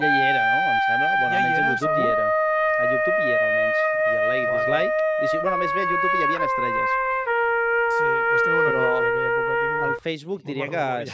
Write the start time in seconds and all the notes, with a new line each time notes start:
0.00 G5
1.81 D#5
5.45 C#5
6.38 C5
7.26 A#4